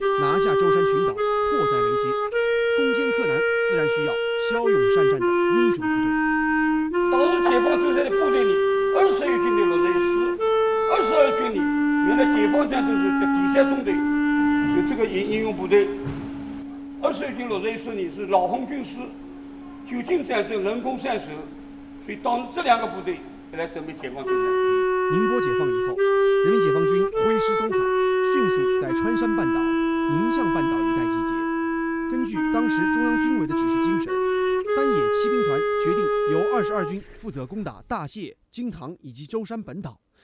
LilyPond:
\new Staff \with { instrumentName = "clarinet" } { \time 4/4 \tempo 4 = 52 g'4 gis'4 ais'2 | g'8 f'8 dis'4 f'4 g'4 | f'4 a'4 d'4 cis'4 | d'4 cis'2.~ |
cis'1~ | cis'4 fis'4. g'4 a'8 | fis'4 e'2. | dis'4 e'8 fis'8 gis'2 | }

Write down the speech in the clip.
拿下舟山群岛迫在眉睫，攻坚克难，自然需要骁勇善战的英雄部队。当时解放舟山的部队里，二十一军的六十一师，二十二军里，原来解放战争时叫第三中队，就这个英英勇部队。二十军六十一师呢是老红军师，久经战争，人攻善守，所以当时这两个部队来准备解放舟山。宁波解放以后，人民解放军挥师东海，迅速在川山半岛、宁向半岛一带集结。根据当时中央军委的指示精神。三野骑兵团决定由二十二军负责攻打大蟹、金堂以及舟山本岛，